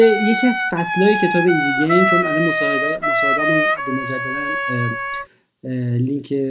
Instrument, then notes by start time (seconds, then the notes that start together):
trumpet
0.00 F#5
0.76 G#5
1.47 F#5
1.88 E5
2.23 D#5
3.02 E5
3.38 D#5
3.76 C#5